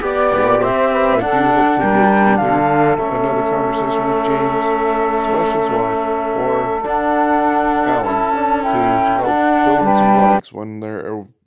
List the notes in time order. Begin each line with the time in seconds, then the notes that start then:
0.00 B3 G4 D5
0.59 C4 C5 E5
0.92 B4
1.19 D4 A4 F#5
1.79 G3 A#4 G5
2.36 D3 A4 F5
2.96 A3 C#4 E5
6.82 D4 F#5
8.02 C#4 E4 A5
8.35 D4
8.62 E4 G5
9.22 D4 F#5
9.81 G3 B4 G5